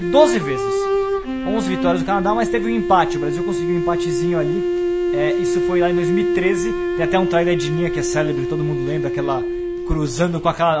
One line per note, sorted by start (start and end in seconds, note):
0.00 0.38 F4
0.38 1.23 G4
1.23 2.08 C4
2.08 10.53 F4